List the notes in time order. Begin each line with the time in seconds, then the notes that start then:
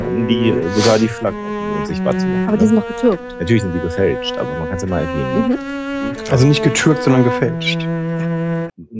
0.00 B2
0.62 B3
0.95 A#3
1.28 G#3
1.88 F#3
2.49 A#3
3.14 B3
4.88 C4
5.53 C#4
6.14 A3
6.79 B3
7.43 E3